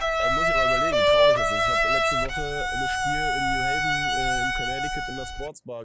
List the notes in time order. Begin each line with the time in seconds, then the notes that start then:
0.00 E5
0.92 D5
1.36 E5
2.29 F#5